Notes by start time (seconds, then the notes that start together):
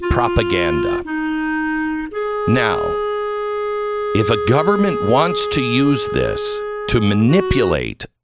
0.00 F4
1.04 D#4
2.11 G#4
7.26 F#4